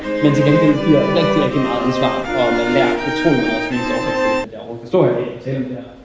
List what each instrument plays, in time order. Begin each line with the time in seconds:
0.00 cello G#3, viola D#4, violin C5
0.73 cello G3, viola G4, violin B4 D5
1.49 cello C4, violin C5 D#5
2.24 cello D4, viola F4, violin A#4 F5
2.97 cello D#4, viola D#4, violin G5
3.71 cello C4, violin C5 A5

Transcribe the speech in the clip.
men til gengæld giver rigtig, rigtig meget ansvar, og man lærer utrolig meget, som eneste årsag til, at jeg overhovedet kan stå her og tale om det her,